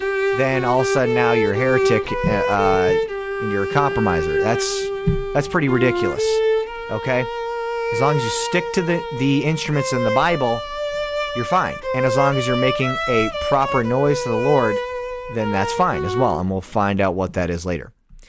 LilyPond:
\new Staff \with { instrumentName = "violin" } { \time 4/4 \tempo 4 = 117 g'4 fis'8 g'8 a'4 g'4 | b'4 a'4 g'2~ | g'2. f'4 | a'4 ais'2.~ |
ais'2. c''4 | d''2. c''4 | d''4 e''4 d''8 cis''8 b'4~ | b'2 ais'4 fis'4 | }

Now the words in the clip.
then all of a sudden now you're a heretic uh, and you're a compromiser. That's that's pretty ridiculous. Okay, as long as you stick to the the instruments in the Bible, you're fine. And as long as you're making a proper noise to the Lord, then that's fine as well. And we'll find out what that is later.